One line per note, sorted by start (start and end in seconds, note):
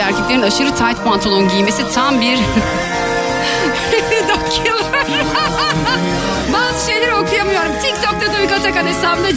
0.00 0.96 A#2
0.00 0.95 D4
0.00 0.96 F4
0.00 0.96 A#4
0.96 1.91 G3
0.96 2.87 D#4
0.96 1.91 A#4
0.96 1.92 D#5
1.91 2.87 G#3
1.91 2.87 C5
1.91 3.81 F5
2.87 3.81 A#3
2.87 3.82 D4
2.87 4.78 A#4
3.81 4.76 D#3
3.81 4.76 D#4
3.81 6.42 G5
4.76 5.71 D#4
4.76 6.42 A#4
4.76 8.37 D#5
5.73 6.44 C#4
6.46 6.92 B3
6.46 7.40 D#4
6.46 8.35 G#5
6.92 7.39 A#3
7.40 8.34 G#3
7.40 9.31 G#4
8.34 9.30 C#4
8.34 9.32 C#5
8.34 9.30 E5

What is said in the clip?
erkeklerin aşırı tight pantolon giymesi tam bir... Bazı şeyleri okuyamıyorum. TikTok'ta Duygu Atakan hesabında